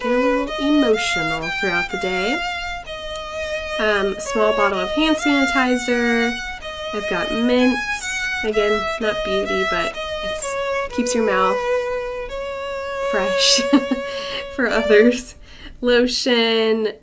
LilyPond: \new Staff \with { instrumentName = "violin" } { \time 4/4 \tempo 4 = 127 b'4 dis''4 f''4 g''4 | f''2 dis''2~ | dis''4 cis''4 dis''4 f''4 | fis''2 dis''2 |
gis''4 fis''4 e''4 dis''4 | e''4 dis''4 cis''4 b'4~ | b'2 cis''2~ | cis''2. d''4 | }